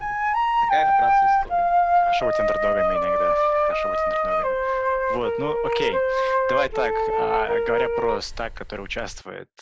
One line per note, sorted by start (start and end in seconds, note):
0.00 0.34 G#5
0.34 0.69 A#5
0.69 1.44 G5
1.49 2.20 F5
2.20 2.95 D#5
2.95 3.70 D5
3.70 4.43 D#5
4.43 5.18 C5
5.22 5.92 A#4
5.92 6.67 C5
6.72 7.46 A4
7.46 8.21 A#4